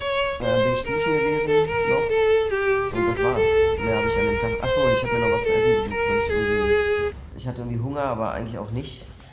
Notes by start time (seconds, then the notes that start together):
0.00 C#5
0.42 C5
0.84 A#4
1.46 A4
1.67 A#4
2.09 A4
2.49 G4
2.94 F4
3.16 G4
3.35 A4
3.77 A#4
4.62 C5
5.03 A#4
5.44 A4
5.90 A#4
6.28 G#4